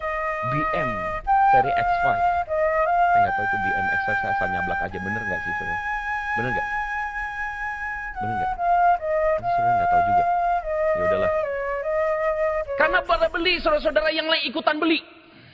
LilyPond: \new Staff \with { instrumentName = "flute" } { \time 4/4 \tempo 4 = 147 dis''2. g''4 | f''2 dis''4 f''4 | g''1 | gis''1~ |
gis''1 | fis''4 f''4 dis''4 f''4~ | f''2 dis''2 | cis''4 dis''2 cis''4 | }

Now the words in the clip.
BM seri X5. Saya nggak tahu itu BM X5, saya asal nyablak aja. Bener nggak sih saudara? Bener nggak? Bener nggak? Atau saudara nggak tahu juga? Ya udahlah, karena pada beli, saudara-saudara yang lain ikutan beli.